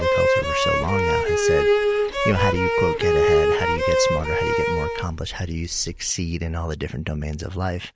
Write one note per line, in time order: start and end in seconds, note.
0.00 0.42 C5
0.42 0.85 C#5
0.87 1.25 A#4
1.25 2.10 G#4
2.12 2.34 C#5
2.35 2.54 B4
2.54 2.96 A#4
2.99 3.59 G#4
3.59 3.77 A#4
3.77 4.20 C5
4.23 5.07 A#4